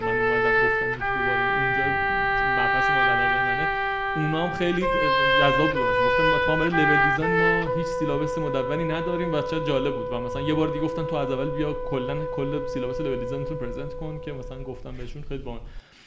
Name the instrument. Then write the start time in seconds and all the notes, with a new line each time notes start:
oboe
0.00 A4
1.00 G4
4.81 C5
5.74 B4
6.71 G4
7.21 A4
7.65 B4